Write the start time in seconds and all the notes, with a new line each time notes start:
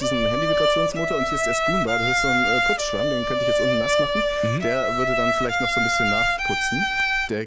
0.00 D5
0.95 E5
1.87 F5
2.78 D5
4.60 E5
5.48 F5
6.38 G5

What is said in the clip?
diesem Handy-Vibrationsmotor und hier ist der Spoonbar. Das ist so ein äh, Putzschwamm, den könnte ich jetzt unten nass machen. Mhm. Der würde dann vielleicht noch so ein bisschen nachputzen. Der